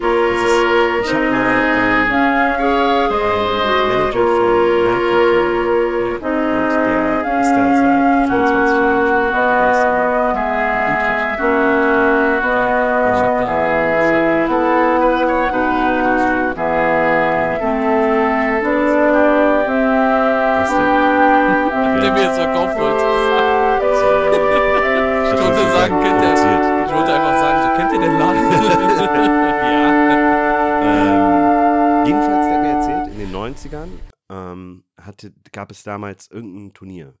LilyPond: <<
  \new Staff \with { instrumentName = "flute" } { \time 4/4 \tempo 4 = 58 cis''4 dis''4 f''4 dis''4 | cis''2 dis''4 f''4 | fis''4 dis''4 e''2 | dis''4 e''4 fis''2 |
e''2 d''4 e''4 | g''4 e''4. fis''8 d''4 | e''4 fis''4 g''4 a''4 | fis''2 f''4 fis''4 | }
  \new Staff \with { instrumentName = "oboe" } { \time 4/4 ais'4~ ais'16 gis'4~ gis'16 cis''8 c''4 | ais'2 gis'2 | fis'2 gis'4 fis'4~ | fis'4 gis'4 a'8 b'16 cis''16 b'8 fis'8 |
gis'4 a'4. g'4.~ | g'2 c''4 b'8 d''8~ | d''8 c''8 a'4 b'4 a'4~ | a'1 | }
  \new Staff \with { instrumentName = "clarinet" } { \time 4/4 f'4 dis'4 cis'8 gis'4 fis'8 | f'2 dis'4 cis'4~ | cis'4 b2 cis'4 | b4. e'4. dis'4 |
b4 c'4 d'4 c'4 | d'4 c'4 g'2~ | g'4 fis'4 e'2 | d'1 | }
  \new Staff \with { instrumentName = "bassoon" } { \time 4/4 ais4 c'4 cis'4 gis4 | ais2 c'4 cis'4 | ais4 b4 gis4 ais4 | b4 e4 b4 b,4 |
e4 a4 b4 c'4 | b4 c'4 a4 b4 | c'4 d'4 e'4 cis'4 | d'1 | }
>>